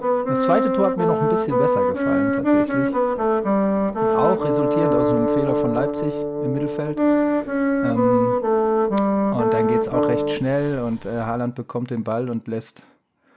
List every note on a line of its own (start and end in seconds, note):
0.00 0.24 B3
0.24 0.96 C4
0.96 1.45 A3
1.49 1.93 B3
1.93 2.42 C#4
2.43 2.67 D4
2.67 2.91 C#4
2.92 3.16 B3
3.17 3.41 A3
3.44 3.93 G3
3.94 4.37 A3
4.37 6.93 D3
6.95 7.44 D4
7.46 7.94 C#4
7.94 8.41 B3
8.41 8.89 A3
8.89 9.36 G3
9.36 9.85 A3
9.90 10.39 D3